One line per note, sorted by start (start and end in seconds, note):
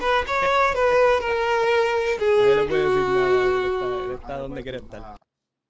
0.00 0.24 B4
0.27 0.75 C#5
0.75 1.20 B4
1.20 2.18 A#4
2.19 2.68 G#4
2.70 4.16 F#4